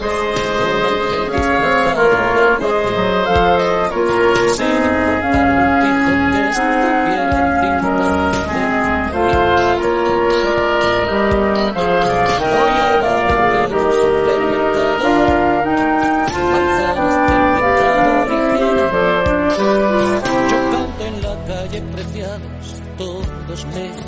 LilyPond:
<<
  \new Staff \with { instrumentName = "flute" } { \time 4/4 \tempo 4 = 92 dis''2 f''4 cis''4 | dis''4 f''8 dis''8 cis''4 dis''4 | f''4 gis''4 fis''4 f''4 | dis''2 f''4 cis''4 |
d''4 dis''4 f''4 g''4 | f''4 dis''2 f''4 | g''4 a''4 g''4 f''4 | e''4 d''2 c''4 | }
  \new Staff \with { instrumentName = "oboe" } { \time 4/4 c''2 cis''4 f'4 | c''2 ais'4 gis'4~ | gis'1 | ais'4 gis'4 c''4 ais'4~ |
ais'2 c''8 d''8 dis''4 | d''4 ais'2.~ | ais'4 c''4 d''2~ | d''8 c''4. b'4 g'4 | }
  \new Staff \with { instrumentName = "clarinet" } { \time 4/4 gis'2. ais'4 | gis'4 a'4 f'4 dis'4 | cis'2 dis'4 cis'4~ | cis'4 c'4 f'2~ |
f'4 g'4 gis'4 ais'4~ | ais'8 gis'8 g'2 f'4 | dis'4 f'4 d'4 g'8 d'8 | e'8 g'8 a'8 d'8 g'8 f'8 e'4 | }
  \new Staff \with { instrumentName = "bassoon" } { \time 4/4 gis2 cis'8 c'8 ais4 | gis8 fis8 f4 ais4 c'4 | cis'2 c'4 cis'4 | fis4 gis4 a4 ais4 |
gis4 g4 f4 dis4 | ais,4 dis4 dis'4 d'4 | dis'4 f'4 b2 | c'4 f4 g4 c4 | }
>>